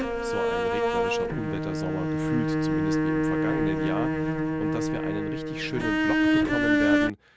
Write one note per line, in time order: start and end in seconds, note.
0.00 1.29 A#3
1.30 5.80 D#3
5.80 6.45 D#4
6.48 7.10 D4